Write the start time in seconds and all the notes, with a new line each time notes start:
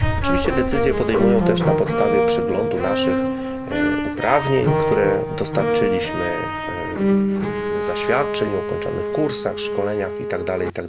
0.01 D#4
0.21 C#4
0.49 C4
0.71 A#3
0.90 G#3
1.16 G3
1.39 F3
1.64 D#3
1.89 A#3
2.79 C4
3.70 D4
4.17 D#4
4.65 D#3
5.59 A#3
6.04 D#4
6.96 G3
7.42 G#3